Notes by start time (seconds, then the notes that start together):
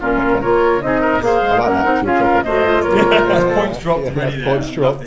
0.00 A#2 C#4 F4 A#4
0.41 A#3 F4 A#4 C#5
0.81 C4 D#4 G#4 D#5
1.00 A#4
1.21 A#3 G#4 C5 F5
1.42 G#3
1.61 A#3 C#4 A#4 F#5
1.83 C4 D#4
2.02 C#4 F4 G#4 F5
2.23 A#4
2.42 A3 F#4 C5 D#5
2.64 F4
2.81 A#3 A#4 C#5
3.25 F3 C5
3.48 A4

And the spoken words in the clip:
okay. Mm, yeah. I like that because you'll drop off. Yeah, it's Yeah. that's points dropped Yeah, already. there. Points dropped.